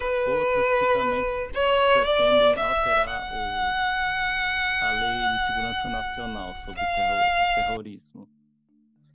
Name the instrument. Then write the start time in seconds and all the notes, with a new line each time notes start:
violin
0.00 B4
1.54 C#5
2.05 D5
2.57 E5
3.06 F#5
6.76 F5